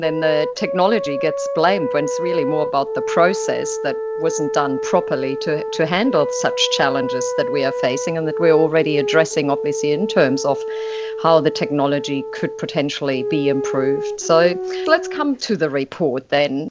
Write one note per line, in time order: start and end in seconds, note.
0.00 0.55 B4
0.57 1.66 C#5
1.66 2.75 B4
2.76 6.01 A4
6.01 8.19 B4
8.20 8.74 A4
8.75 9.29 G#4
9.29 13.09 A4
13.09 14.18 G#4
14.21 15.30 F#4